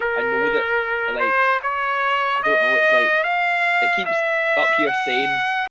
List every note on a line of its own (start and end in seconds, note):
0.00 1.19 A#4
1.19 1.60 C5
1.62 2.43 C#5
2.43 3.23 D#5
3.23 4.04 F5
4.05 4.86 E5
4.86 5.67 F#5